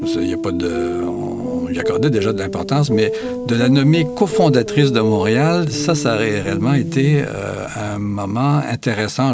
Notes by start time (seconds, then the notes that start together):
0.00 E4
0.71 F4
1.43 B3
1.81 A3
2.14 G3
2.87 A3
3.21 B3
3.58 C4
3.93 B3
4.30 A3
4.65 G#3
4.99 A3
5.71 D3
6.44 E3